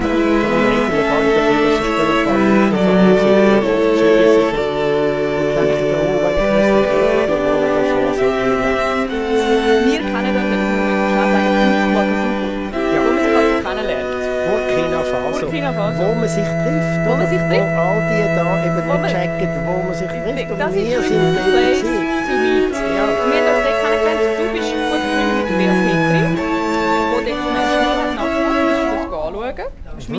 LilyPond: <<
  \new Staff \with { instrumentName = "violin" } { \time 4/4 \tempo 4 = 66 e''2. d''4 | cis''4 d''2.~ | d''4 e''4 fis''4 g''4~ | g''2 e''4 dis''4~ |
dis''4 e''2.~ | e''2. fis''4 | gis''4 e''2 fis''4 | gis''4 a''4 fis''4 e''4 | }
  \new Staff \with { instrumentName = "violin" } { \time 4/4 b'4 a'4 cis''8 b'8 a'4~ | a'2. b'4 | g'2 a'4 b'4~ | b'2 g'8 a'8 b'4~ |
b'1~ | b'1~ | b'4 cis''2 b'4~ | b'4 cis''4 d''4 cis''4 | }
  \new Staff \with { instrumentName = "viola" } { \time 4/4 e'8 b8 cis'8 d'8 e'4 fis'4 | e'4 fis'2 g'4 | d'4 c'2 d'4~ | d'2 e'4 fis'4~ |
fis'4 gis'2.~ | gis'2. fis'4 | e'8 fis'8 gis'4 a'4 dis'4 | e'2 d'4 e'4 | }
  \new Staff \with { instrumentName = "cello" } { \time 4/4 gis4 a4. g8 fis8 g8 | a4 d2 g8 a8 | b4 c'4 a4 g4~ | g2 c'4 b4~ |
b4 e2.~ | e2. dis'16 e16 dis'8 | e'8 dis'8 cis'8 b8 a4. gis8 | fis8 e8 a4 b4 cis'4 | }
>>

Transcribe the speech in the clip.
-uh. Darum reden wir gar nicht darüber, sonst stehen ein paar Leute noch verunsichern, die auf Zürich sich jetzt und denken, oh, wenn ich müsste in Winterthur wohnen, das wäre so elend. Wir kennen das ja, das muss man jetzt schnell sagen, aus Ouagadougou ja. wo man sich halt so kennenlernt. Burkina Faso. Burkina Faso. Wo man sich trifft. Wo, man sich trifft. wo all die da eben wo nicht checken, wo man sich trifft. Und wir sind dort place to meet. Ja. Und wir haben uns dort kennengelernt. Du bist gut befreundet mit der Bea Petri wo dort unten eine Schule hat, Nasmod. Du bist das anschauen. Du bist mhm.